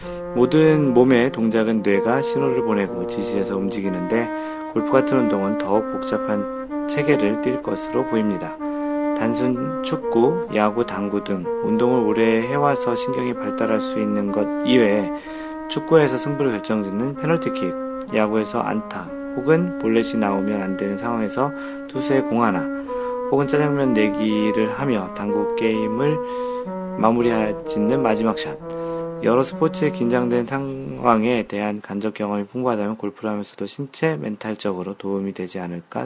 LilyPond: \new Staff \with { instrumentName = "bassoon" } { \time 4/4 \tempo 4 = 63 f2 ais4 ais,4 | dis'4 d'4 c'4 d'4 | dis'4 d'4 c'8 ais8 gis4 | ais4 b4 c'4 d'4 |
dis'2 c'4 gis4 | cis'2. d'8 cis'8 | b8 cis'8 d'8 b8 gis8 ais8 b4 | fis8 e8 dis4 e4 fis4 | }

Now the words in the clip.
모든 몸의 동작은 뇌가 신호를 보내고 지시해서 움직이는데 골프 같은 운동은 더욱 복잡한 체계를 띌 것으로 보입니다. 단순 축구, 야구, 당구 등 운동을 오래 해와서 신경이 발달할 수 있는 것 이외에 축구에서 승부를 결정짓는 페널티킥, 야구에서 안타, 혹은 볼넷이 나오면 안 되는 상황에서 투수의 공 하나, 혹은 짜장면 내기를 하며 당구 게임을 마무리 짓는 마지막 샷. 여러 스포츠의 긴장된 상황에 대한 간접 경험이 풍부하다면 골프를 하면서도 신체, 멘탈적으로 도움이 되지 않을까